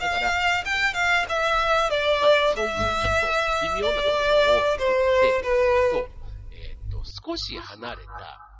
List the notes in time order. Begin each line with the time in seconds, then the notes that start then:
0.00 F5
0.64 G5
0.93 F5
1.29 E5
1.90 D5
2.56 E5
3.82 D5
4.78 C5
5.43 B4